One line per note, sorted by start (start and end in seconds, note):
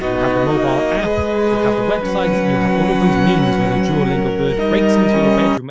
0.00 0.50 B3
0.00 1.02 D#4
0.00 1.02 F#4
0.00 2.04 D#5
0.50 1.00 A#3
1.00 2.01 G#3
1.00 2.01 G#4
1.00 4.06 B4
2.01 4.56 F#3
2.01 4.55 C#4
2.01 4.58 F#5
4.06 5.57 A#4
4.57 5.57 G3
4.57 5.08 D#4
4.57 5.57 D#5
5.12 5.57 C#4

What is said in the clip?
You have the mobile app, you have the websites, mm-hmm. and you have all of those memes where the Duolingo bird breaks into your bedroom